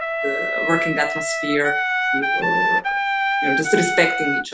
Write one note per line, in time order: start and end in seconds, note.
0.00 1.61 E5
1.63 2.22 F#5
2.22 2.42 G5
2.42 2.82 A5
2.84 3.64 G5
3.64 4.44 F#5